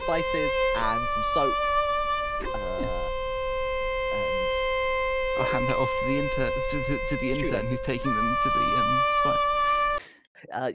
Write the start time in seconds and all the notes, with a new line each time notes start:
0.00 C5
0.81 D5
2.45 C5
8.04 D5